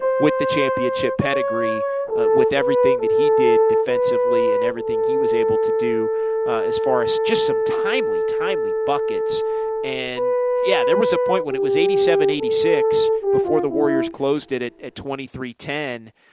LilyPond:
\new Staff \with { instrumentName = "horn" } { \time 4/4 \tempo 4 = 136 c''2~ c''8. cis''4~ cis''16~ | cis''8. a'4 b'4 a'4~ a'16~ | a'8. b'2 a'4~ a'16~ | a'1~ |
a'1~ | a'2. b'4~ | b'2 g'2 | a'2 g'8 f'8 e'4 | }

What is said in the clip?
with the championship pedigree uh, with everything that he did defensively and everything he was able to do uh, as far as just some timely, timely buckets. And yeah, there was a point when it was 87 86 before the Warriors closed it at, at 23 10